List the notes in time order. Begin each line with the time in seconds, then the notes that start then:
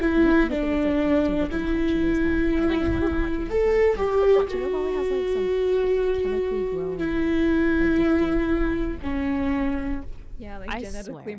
0.00 E4
0.50 D4
1.50 E4
3.50 A4
3.96 G4
4.48 F#4
6.97 E4
9.02 C#4